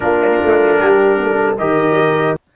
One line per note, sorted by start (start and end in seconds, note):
0.00 0.42 A#3
0.00 1.56 D4
0.00 0.78 F4
0.00 1.55 A#4
0.42 0.81 A3
0.78 1.59 G3
0.78 1.18 G4
1.22 1.59 A4
1.58 2.37 D#3
1.58 2.37 G4
1.58 2.37 A#4
1.58 2.37 D#5